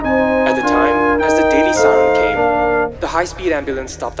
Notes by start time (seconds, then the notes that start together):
0.00 C4 D#4 C5 G#5
0.62 D4 F4 A#4
1.18 D#4 G5
1.72 A3 C5 F5
2.33 A#3 D4 A#4